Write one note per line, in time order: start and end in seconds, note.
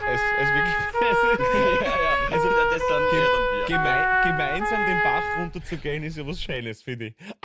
0.00 0.92 G#4
0.93 1.38 A#4
1.38 1.84 B4
1.84 2.30 C#5
2.31 2.77 A#4
2.79 3.70 B4
3.70 4.59 F#4
4.59 5.51 G#4